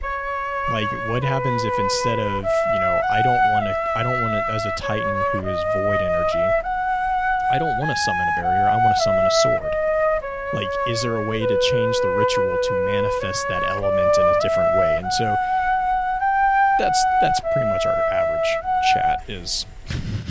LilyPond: \new Staff \with { instrumentName = "flute" } { \time 4/4 \tempo 4 = 100 cis''2 b'2 | e''4 fis''4 e''2 | cis''4 dis''4. e''8 fis''4~ | fis''4 gis''4 fis''4 e''4 |
dis''4 cis''2 b'4~ | b'2 cis''4 d''4 | e''4 fis''2 g''4 | fis''4 e''2 fis''4 | }